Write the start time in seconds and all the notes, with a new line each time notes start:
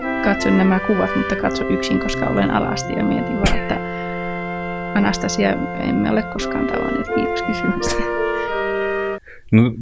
0.00 C4 E4 G4 E5
0.37 F4 A4
0.69 G3 G4 B4 D5
1.41 C4 C5 E5
2.13 C3
2.51 F5
2.83 F3 A4
6.34 C4 G4 E5
6.71 A#3
7.06 A3 F4 F5
7.42 F3
7.79 A#3 A#4 D5
8.15 A3
8.47 G3 G4 D#5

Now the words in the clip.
katso nämä kuvat, mutta katso yksin, koska olen alasti, ja mietin vaan, että Anastasia, emme ole koskaan tavanneet, kiitos kysymästä. No,